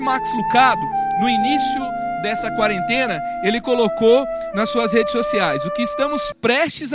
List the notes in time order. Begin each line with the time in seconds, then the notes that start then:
0.00 A5
0.91 G5
1.79 F5
3.62 E5
4.52 D5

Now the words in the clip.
Max Lucado, no início dessa quarentena, ele colocou nas suas redes sociais: o que estamos prestes